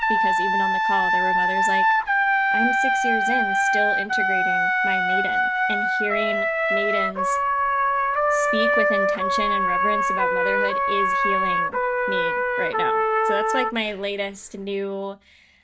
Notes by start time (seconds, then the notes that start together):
0.00 A5
2.05 G5
4.08 F#5
6.09 E5
7.16 C#5
8.15 D5
9.18 C#5
10.18 B4
10.69 C#5
11.72 B4
12.73 A4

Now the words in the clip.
because even on the call there were mothers like i'm six years in still integrating my maiden and hearing maidens speak with intention and reverence about motherhood is healing me right now. So that's like my latest new